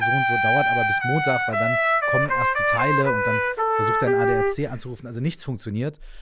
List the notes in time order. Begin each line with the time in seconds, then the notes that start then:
0.00 G5
1.00 F#5
1.52 E5
2.01 D5
2.29 C5
2.54 D5
2.78 C5
3.05 B4
3.57 A4
4.06 G4